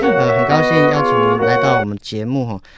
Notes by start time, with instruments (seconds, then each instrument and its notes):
0.00 tuba A#3, trombone F#4, horn C#5, trumpet F#5
0.27 trumpet E5
0.48 tuba B3, horn B4, trumpet D#5
0.94 trombone F4, horn G#4, trumpet C#5
1.37 tuba A#3, trombone F#4, horn C#5, trumpet F#5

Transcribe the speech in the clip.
呃，很高兴邀请您来到我们节目哈。